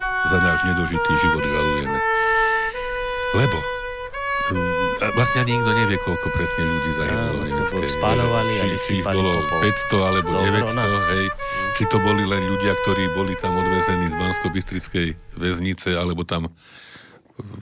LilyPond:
\new Staff \with { instrumentName = "oboe" } { \time 4/4 \tempo 4 = 132 fis'2 ais'4 b'4 | a'2 b'2~ | b'4 cis''4 b'4 cis''4 | ais'4 b'2.~ |
b'8 ais'8 b'2. | cis''2 d''8 a'4 d''8~ | d''4 cis''4 a'4 b'4~ | b'4. a'4. gis'4 | }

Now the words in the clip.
za náš nedožitý život žalujeme. Lebo vlastne ani nikto nevie, koľko presne ľudí zahynulo v Nemeckej. Spáľovali či, či ich bolo 500 alebo 900, hej. Hmm. Či to boli len ľudia, ktorí boli tam odvezení z Bansko-Bystrickej väznice, alebo tam